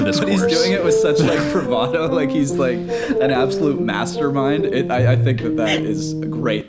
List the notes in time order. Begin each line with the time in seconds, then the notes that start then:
0.00 D4
0.38 A#3
0.84 A3
1.25 D4
1.64 B3
2.06 C4
2.48 F3
2.88 A#3
3.11 A3
3.33 G3
3.74 F3
4.14 A#3
4.34 G#3
4.56 G3
4.73 F3
4.96 A#2
5.39 D#3